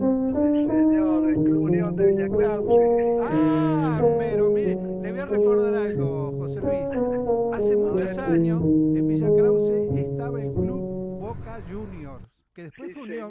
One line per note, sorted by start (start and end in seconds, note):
0.00 0.33 C4
0.34 0.67 D4
0.68 1.34 D#4
1.35 1.67 D#3
1.67 1.98 F3
1.98 2.30 G3
2.31 2.64 G#3
2.67 3.28 A#3
3.28 3.94 D#3
3.99 4.30 A#3
4.30 4.63 G#3
4.63 5.28 F#3
5.28 5.94 G#3
5.95 6.61 C#3
6.63 6.94 C#4
6.94 7.26 B3
7.26 7.57 A#3
7.57 7.90 G#3
7.92 8.24 F#3
8.26 8.59 E3
8.60 9.22 D#3
9.22 9.88 G#3
9.90 10.56 C#3
10.56 11.22 F#3